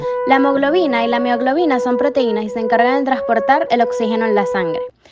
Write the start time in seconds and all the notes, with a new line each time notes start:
0.00 B4
0.63 C#5
1.55 B4
2.14 A#4
2.45 B4
3.06 C#5
3.67 B4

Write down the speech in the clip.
la hemoglobina y la mioglobina son proteínas y se encargan de transportar el oxígeno en la sangre.